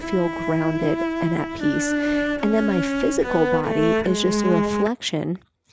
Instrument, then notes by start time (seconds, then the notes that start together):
cello
0.00 E4
1.60 D4
2.39 C#4
3.23 B3
3.64 A3
4.05 G#3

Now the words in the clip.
feel grounded and at peace. And then my physical body is just a reflection